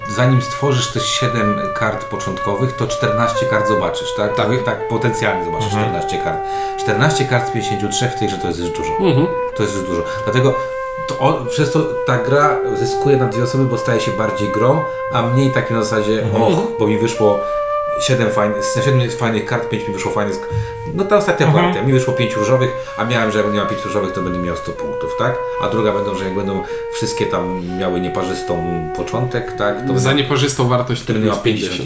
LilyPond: \new Staff \with { instrumentName = "flute" } { \time 4/4 \tempo 4 = 63 cis''4 d''4 cis''4 d''8 c''8 | b'4 a'4 g'2~ | g'4 a'8 b'8 c''2 | b'4 g'4 c''2~ |
c''4 ais'4 d''4 c''4 | ais'2 gis'4 c''4 | cis''2 b'4. ais'16 gis'16 | ais'4 fis'2. | }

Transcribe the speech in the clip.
zanim stworzysz te 7 kart początkowych, to 14 kart zobaczysz, tak? Tak, tak potencjalnie zobaczysz 14 kart. 14 kart z 53 w tej grze to jest już dużo. To jest już dużo. Dlatego to, o, przez to ta gra zyskuje na dwie osoby, bo staje się bardziej grą, a mniej takim na zasadzie, och, bo mi wyszło 7 fajnych, z 7 fajnych kart, 5 mi wyszło fajnych. sk- No ta ostatnia partia, mi wyszło 5 różowych, a miałem, że jak nie ma 5 różowych, to będę miał 100 punktów, tak? A druga będą, że jak będą wszystkie tam miały nieparzystą początek, tak? To Za nieparzystą wartość to jest 50 50.